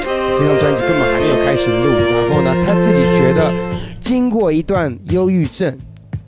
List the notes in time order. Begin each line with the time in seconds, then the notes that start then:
0.00 C4 G4 C5
0.06 D#5
0.40 A#3
0.79 A3 F4 F5
1.19 D#5
1.52 A#3 D5
1.93 A#4
2.28 F3 C5
2.66 A4